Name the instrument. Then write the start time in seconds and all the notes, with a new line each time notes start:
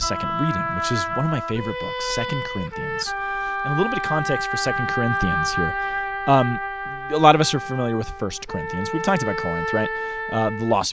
oboe
0.00 E4
1.54 B4
2.71 A4
3.05 G4
8.48 A4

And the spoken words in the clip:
second reading, which is one of my favorite books, Second Corinthians. And a little bit of context for Second Corinthians here. Um, a lot of us are familiar with First Corinthians. We've talked about Corinth, right? Uh, the Las